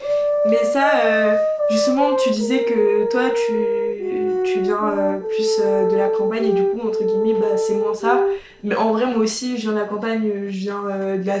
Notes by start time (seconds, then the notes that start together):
0.00 D5
0.79 D#5
1.59 D5
1.97 C5
2.39 A#4
3.99 F#4
4.80 D4
5.21 A4
6.37 G4
6.80 A4
8.00 G4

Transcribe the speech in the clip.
Mais ça, justement, tu disais que toi, tu, tu viens euh, plus euh, de la campagne et du coup, entre guillemets, bah, c'est moins ça. Mais en vrai, moi aussi, je viens de la campagne, je viens euh, de la